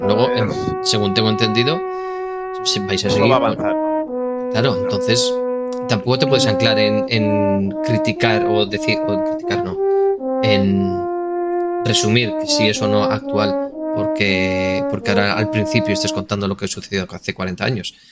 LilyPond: \new Staff \with { instrumentName = "horn" } { \time 4/4 \tempo 4 = 118 b4 fis'2.~ | fis'2 b8 cis'8 dis'4 | b1 | c'2 d'4 dis'4 |
f'4 dis'4. f'8 g'4 | c'4 f'2. | dis'8 d'8 c'4 cis'4 dis'4 | cis'4. ais8 dis'2 | }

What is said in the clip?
Luego, en- según tengo entendido, si vais a seguir. va con- avanzando. Claro, entonces tampoco te puedes anclar en, en criticar o decir, o en criticar no, en resumir que si es o no actual, porque, porque ahora al principio estés contando lo que sucedió hace 40 años.